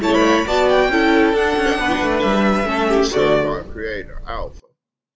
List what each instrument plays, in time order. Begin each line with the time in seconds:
0.00 cello A3, viola E4, violin C#5 A5
0.14 violin B5
0.46 cello B3, viola F#4, violin D5 A5
0.69 violin G5
0.89 cello C#4, viola E4, violin A4
1.33 cello D4, viola D4, violin F#5
1.56 cello C#4
1.78 cello B3, violin B4
2.01 cello A3
2.21 cello G3, violin E5
2.64 cello A3, viola C#4, violin A4
2.88 violin G4
3.11 cello D3, viola A3, violin F#4 D5